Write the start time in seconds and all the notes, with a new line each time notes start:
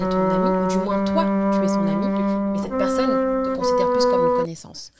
0.00 F#3
0.88 G3
2.69 C4
3.59 B3